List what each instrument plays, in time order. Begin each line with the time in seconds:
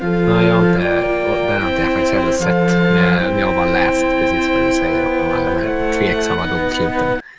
0.00 cello F3, viola F4, horn A4, oboe F5
0.81 cello A#3, horn D5, oboe G5
1.60 cello C4, viola E4, horn C5
2.39 cello F3, viola A4, oboe F5
3.20 cello C4, viola E4, oboe G5
4.79 cello B3
5.60 cello A3, oboe F#5
6.39 cello B3, viola D#4, horn B4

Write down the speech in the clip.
Nej, jag har inte, den har inte jag faktiskt heller sett. Eh, jag har bara läst precis vad du säger om alla de här tveksamma domsluten.